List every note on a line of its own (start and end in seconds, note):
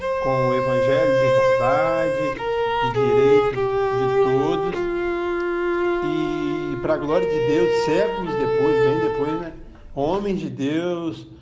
0.00 2.35 C5
2.37 2.95 A#4
2.95 3.53 G#4
3.55 4.72 G4
4.73 7.07 F4
7.07 8.25 A#4
8.25 9.42 A4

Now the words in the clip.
com o evangelho de igualdade, de direito de todos. E para a glória de Deus, séculos depois, bem depois, né? Homens de Deus,